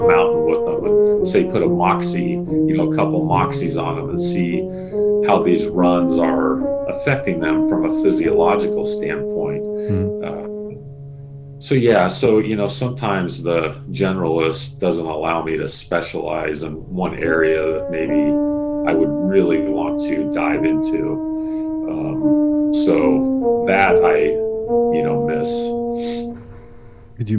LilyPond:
\new Staff \with { instrumentName = "tuba" } { \time 4/4 \tempo 4 = 73 ais4 gis8 fis8 f4 dis4 | cis4 f8 fis8 gis4 c'4 | cis'4 dis'4 gis2~ | gis4 cis2.~ |
cis1~ | cis4 cis'4 d'2~ | d'4 dis'2 d'4 | c'8 ais8 a4 ais2 | }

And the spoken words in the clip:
mountain with them and say put a moxy you know a couple moxies on them and see how these runs are affecting them from a physiological standpoint. Mm-hmm. Uh, so yeah, so you know, sometimes the generalist doesn't allow me to specialize in one area that maybe I would really want to dive into. Um, so that I, you know, miss. Could you